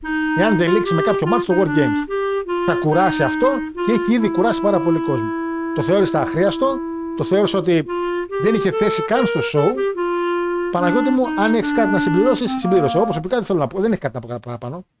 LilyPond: \new Staff \with { instrumentName = "clarinet" } { \time 4/4 \tempo 4 = 145 dis'4. f'8 g'4 f'8 dis'8 | d'4 g'4 f'4 dis'4~ | dis'4 f'4 e'2~ | e'1~ |
e'2. f'4 | g'4 a'4 ais'4 a'8 g'8 | f'2 d'4 dis'4 | d'2 c'8 ais4. | }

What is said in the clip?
εάν δεν λήξει με κάποιο μάτι στο War Games. Θα κουράσει αυτό και έχει ήδη κουράσει πάρα πολύ κόσμο. Το θεώρησα αχρίαστο, το θεώρησα ότι δεν είχε θέση καν στο show. Παναγιώτη μου, αν έχεις κάτι να συμπληρώσεις, συμπλήρωσε. Όπως προσωπικά δεν θέλω να πω, δεν έχει κάτι να πω παραπάνω.